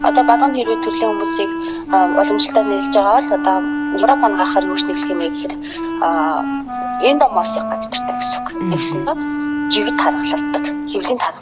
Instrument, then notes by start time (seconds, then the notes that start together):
clarinet
0.00 D4
0.62 E4
1.85 D4
2.46 C#4
3.12 D4
5.73 E4
6.04 D4
6.32 C#4
6.64 B3
7.28 A3
7.89 B3
8.49 E4
9.11 D4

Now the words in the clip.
Одоо бадганд хэрвээ төрлийн хүмүүсийг уламжлалтаар нэрлэж байгаа бол одоо Европ ангаахаар юу ч нэрлэх юм бэ гэхээр эндоморфик газартай гэсэн үг. Нэгсэн нь жигд тархалдаг, хэвлийн